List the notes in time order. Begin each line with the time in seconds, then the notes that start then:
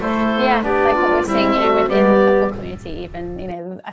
0.00 A3 E4 A4 C5
0.61 B3 D4 G4 D5
0.94 F4
1.25 G3 C4 E4 E5
1.58 A3 F#4
1.88 G3 B3 G4 D5